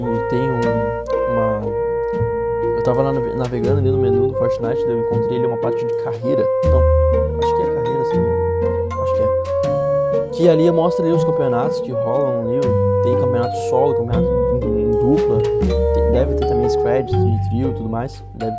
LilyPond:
\new Staff \with { instrumentName = "horn" } { \time 4/4 \tempo 4 = 111 ais'2 c''4 ais'4~ | ais'2~ ais'8 gis'8 g'4 | c''8 ais'2. c''8~ | c''4. ais'2~ ais'8~ |
ais'8 c''4 cis''4. b'4~ | b'2 cis''4 b'4~ | b'4 ais'4 b'4 gis'4~ | gis'4 ais'4 gis'4. fis'8 | }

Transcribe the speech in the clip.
tem um, uma, tava navegando ali no menu do Fortnite, eu encontrei ali uma parte de carreira. Não, acho que é carreira, acho que é. Que ali mostra ali os campeonatos que rolam ali. Tem campeonato solo, campeonato em, dupla. Tem, deve ter também squad, trio e tudo mais. Deve